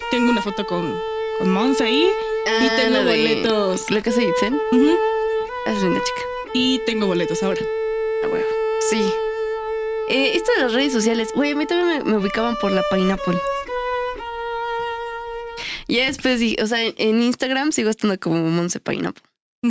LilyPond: \new Staff \with { instrumentName = "violin" } { \time 4/4 \tempo 4 = 123 ais'4 a'2.~ | a'1~ | a'16 b'4 a'2 b'8.~ | b'4~ b'16 a'2~ a'8.~ |
a'1~ | a'1~ | a'4 d''2 cis''4 | b'4 ais'2. | }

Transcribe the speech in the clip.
Tengo una foto con, con Mons ahí. Ah, tengo la de boletos. Casa de Itzen. Ujú. Es linda chica. Y tengo boletos ahora. A huevo. Sí. Eh, esto de las redes sociales, güey, a mí también me, me ubicaban por la Pineapple. Ya después, sí, o sea, en, Instagram sigo estando como Monse Pineapple.